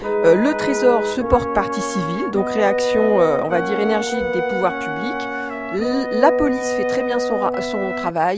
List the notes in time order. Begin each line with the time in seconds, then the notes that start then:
0.00 G#3 D#4 G#4 B4
1.16 A#3 C#4 F#4 C#5
2.32 B3 D#5
3.46 A#3 C#4 F#5
4.07 B3
4.65 C#4
5.50 E5
5.78 B3 D#5
7.52 E5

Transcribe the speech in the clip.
le Trésor se porte partie civile, donc réaction, on va dire, énergique des pouvoirs publics. La police fait très bien son, travail.